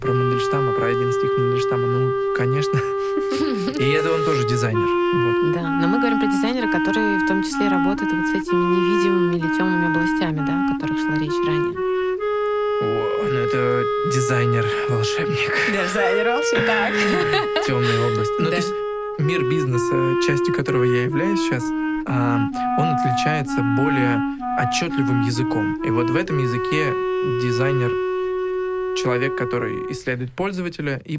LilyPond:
\new Staff \with { instrumentName = "clarinet" } { \time 4/4 \tempo 4 = 64 g'1 | gis'4 f'4 cis'4 dis'4 | cis'8 dis'8 f'4 dis'4 cis'8 dis'8 | f'8 fis'8 gis'2.~ |
gis'4 ais'4 gis'2~ | gis'8 fis'8 f'4 fis'8 e'8 dis'8 cis'8 | b4 cis'4 b8 cis'8 dis'8 e'8 | fis'1 | }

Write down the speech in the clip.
про Мандельштама, про один стих Мандельштама. Ну, конечно. И это он тоже дизайнер. Вот. Да, но мы говорим про дизайнера, которые в том числе работают вот с этими невидимыми или темными областями, да, о которых шла речь ранее. О, ну это дизайнер-волшебник. Дизайнер вообще так. темные области. Ну, Да. то есть мир бизнеса, частью которого я являюсь сейчас, а, он отличается более отчетливым языком. И вот в этом языке дизайнер человек, который исследует пользователя и